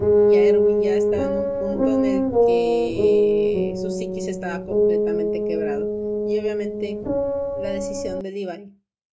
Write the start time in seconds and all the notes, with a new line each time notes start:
0.00 G#3
1.17 C#4
1.78 C4
2.32 A#3
2.97 G#3
3.53 F#3
4.69 G#3
7.05 C#4